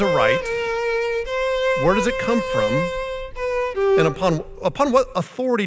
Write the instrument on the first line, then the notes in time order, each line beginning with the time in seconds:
violin
0.00 C5
0.41 A#4
1.25 C5
1.89 B4
2.06 C5
3.35 B4
3.74 G4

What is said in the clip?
a right? Where does it come from? And upon, upon what authority